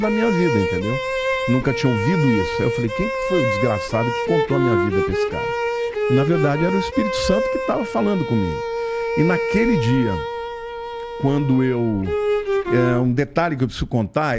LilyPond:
\new Staff \with { instrumentName = "violin" } { \time 4/4 \tempo 4 = 147 ais'2 c''2 | ais'2. c''4~ | c''4. ais'4 a'8 f'4 | g'8 gis'8 ais'4. gis'4 g'8 |
ais'4 c''2 ais'4~ | ais'1~ | ais'1~ | ais'4. gis'4 g'8 f'4 | }